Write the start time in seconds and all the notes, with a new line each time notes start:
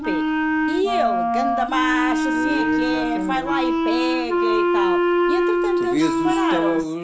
0.00 D#4
0.83 A#3
1.68 D#4
3.42 E4
4.27 F4
5.97 E4